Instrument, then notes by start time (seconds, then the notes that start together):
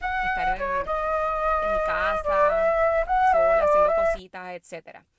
flute
0.01 F#5
0.57 C#5
0.85 D#5
2.24 D5
2.49 E5
3.06 F#5
3.33 E5
3.61 D5
3.88 E5